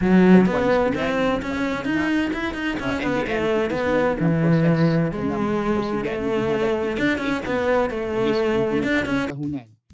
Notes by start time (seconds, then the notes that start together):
0.01 F#3
0.45 B3
0.94 C4
1.42 C#4
1.84 D#4
2.33 E4
2.53 D#4
2.79 C#4
3.02 B3
3.26 A3
3.70 B3
4.19 E3
5.11 G#3
6.04 A3
6.97 D4
7.18 C#4
7.45 B3
7.90 A3
8.83 D4
9.05 C#4